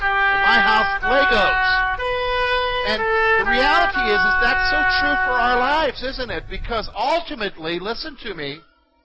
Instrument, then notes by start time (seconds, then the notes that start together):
oboe
0.00 G4
1.02 F#4
1.98 B4
2.97 A4
3.44 G4
3.93 F#4